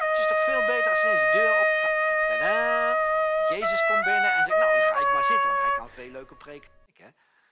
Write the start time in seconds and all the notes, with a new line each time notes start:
0.00 D#5
3.61 E5
4.02 F#5
4.49 D#5
4.94 C#5